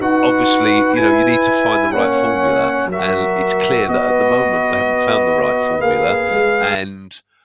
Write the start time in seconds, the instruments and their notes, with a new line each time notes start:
0.00 tuba D#4, trombone F#4, horn B4, trumpet F#5
0.95 trombone E4, tuba E4, trumpet G#5
1.90 tuba A#3, trombone C#4, horn C#5, trumpet F#5
2.86 tuba F#3, horn A#4, trumpet E5
2.92 trombone F#4
3.87 tuba B3, horn B4, trumpet D#5
5.79 tuba A#3, trombone G#4, trumpet F5
6.30 tuba G#3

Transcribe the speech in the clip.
obviously, you know, you need to find the right formula, and it's clear that at the moment we haven't found the right formula, and